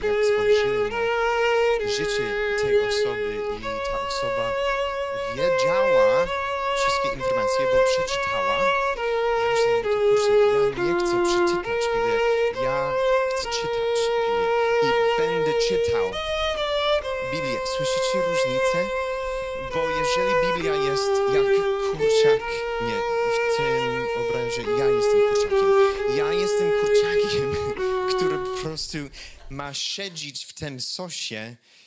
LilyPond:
\new Staff \with { instrumentName = "violin" } { \time 4/4 \tempo 4 = 67 gis'4 ais'4 gis'2 | cis''2 c''4 cis''4 | c''4 cis''4 ais'4 gis'4 | f'4 ais'4 c''4 ais'4~ |
ais'2 dis''8 d''8 c''4~ | c''2 b'4 g'4~ | g'8 a'8 ais'2~ ais'8 gis'8~ | gis'8 g'8 gis'2 fis'4 | }